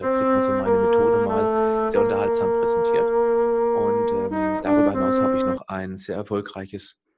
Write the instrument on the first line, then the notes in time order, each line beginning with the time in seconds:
bassoon
0.02 C4
0.64 A#3
1.28 A3
1.94 A#3
4.30 D#4
4.65 D4
4.93 C4